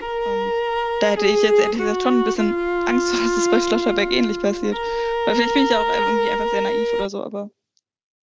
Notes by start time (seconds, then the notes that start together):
0.00 A#4
1.16 G#4
1.78 F#4
2.36 F4
4.71 A#4